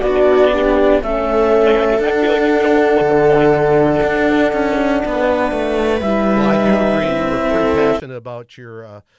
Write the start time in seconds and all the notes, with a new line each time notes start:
0.00 B3 D4 F#4 D5
0.52 D4 G4
1.01 A3 C#4 A4 E5
1.99 D4 F#5
2.99 D3
4.02 D4
4.52 C#4
5.03 B3 B4
5.51 A3
6.00 G3 E4 E5
6.51 D#4
7.01 C4 E4
7.50 A4